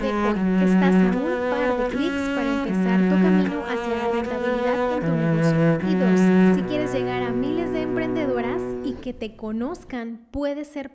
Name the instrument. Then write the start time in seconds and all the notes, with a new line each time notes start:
cello
0.00 G#3
0.35 F#3
1.13 B3
1.94 C#4
2.67 F#3
3.47 A#3
4.25 B3
5.02 E3
5.82 F#3
6.60 B2